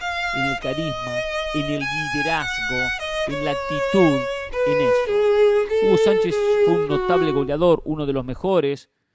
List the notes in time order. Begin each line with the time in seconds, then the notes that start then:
0.00 F5
0.61 D#5
1.79 G#5
2.39 F#5
2.99 D#5
3.30 C#5
4.52 B4
5.06 G#4
5.69 A4
6.29 G#4
6.89 F#4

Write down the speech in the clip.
En el carisma, en el liderazgo, en la actitud, en eso. Hugo Sánchez fue un notable goleador, uno de los mejores